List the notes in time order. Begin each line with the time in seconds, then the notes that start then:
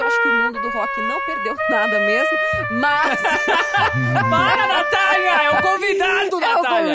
0.00 A#4
0.54 C#5
1.57 D#5
2.62 D5
4.21 C5
4.72 D5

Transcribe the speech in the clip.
Eu acho que o mundo do rock não perdeu nada mesmo, mas Para, Natália! É o convidado, é o Natália!